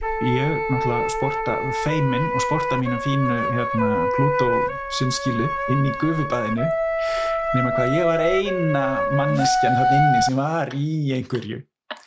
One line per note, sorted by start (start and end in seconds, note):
0.01 1.87 A4
1.87 2.81 B4
2.85 3.78 C#5
3.78 4.68 B4
4.68 6.56 C#5
6.56 8.43 E5
8.44 9.37 C#5
9.37 10.29 F#5